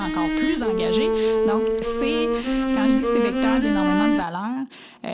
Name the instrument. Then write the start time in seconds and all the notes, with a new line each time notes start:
viola
0.00 D#4
0.61 A3
1.83 A#3
2.44 C4
3.02 A#3
3.31 C4
3.61 D4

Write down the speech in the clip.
encore plus engagés. Donc, c'est, quand je dis que c'est vecteur d'énormément de valeur,